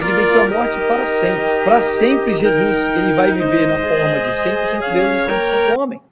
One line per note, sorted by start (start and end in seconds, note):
0.00 0.48 A#3
0.00 0.47 F4
0.00 1.92 A#4
0.00 0.48 D5
0.47 3.36 D#3
0.47 2.39 G4
0.47 2.42 D#5
1.93 2.41 G4
2.41 3.83 D#4
2.41 3.37 A#4
2.41 3.39 G5
3.37 4.83 G#3
3.37 4.80 C5
3.37 4.80 D#5
3.83 5.27 G#4
4.80 5.76 C#5
4.80 5.28 F5
4.86 5.27 C#4
5.27 5.75 A#3
5.27 5.76 A#4
5.27 5.76 G5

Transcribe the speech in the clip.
Ele venceu a morte para sempre. Para sempre Jesus, ele vai viver na forma de 100% Deus e 100% homem.